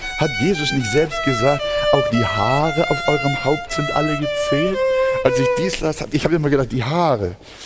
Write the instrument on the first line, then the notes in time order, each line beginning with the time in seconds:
violin
0.00 F#5
0.53 G5
0.80 F#5
1.10 E5
1.59 D5
2.13 E5
2.62 F5
3.69 E5
4.21 D5
4.73 C5
5.24 B4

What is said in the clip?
Hat Jesus nicht selbst gesagt, auch die Haare auf eurem Haupt sind alle gezählt? Als ich dies las, ich habe immer gedacht, die Haare.